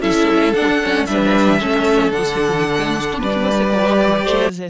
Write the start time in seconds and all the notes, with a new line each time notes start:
0.00 C#4 E4 A4 E5
0.53 D4 F#5
0.82 C#4
1.06 G3 D4 B4 E5
1.59 A3 C#4 A4
2.11 D3 D4 F#5
3.19 G3 B4 D5
3.73 G4
4.24 A3 C5